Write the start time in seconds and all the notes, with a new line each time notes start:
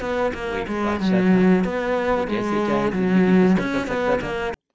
0.00 B3
0.33 A#3
0.67 G#3
1.00 F#3
1.64 B3
2.27 G#3
2.92 F#3
3.58 C#4
3.87 B3
4.21 A#3